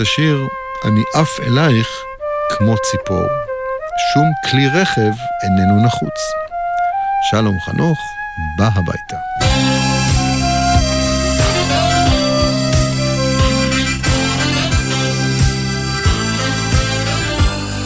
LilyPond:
\new Staff \with { instrumentName = "flute" } { \time 4/4 \tempo 4 = 139 c''1~ | c''4 d''4 c''4 d''4 | c''8. dis''16 f''4 g''2 | f''2 dis''4 f''4 |
g''4 gis''2.~ | gis''4 fis''4 gis''4. fis''8 | f''4 dis''2 f''4 | d''4 dis''4 d''8 c''4. | }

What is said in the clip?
השיר "אני עף אלייך כמו ציפור". שום כלי רכב איננו נחוץ. שלום חנוך, בא הביתה.